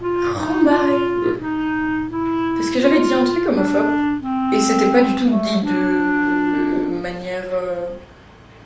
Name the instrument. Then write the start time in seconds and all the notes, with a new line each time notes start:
clarinet
0.00 F4
0.35 D#4
0.68 F4
1.39 D#4
2.09 E4
2.79 F4
3.53 D4
4.20 C4
5.27 A3
5.62 D4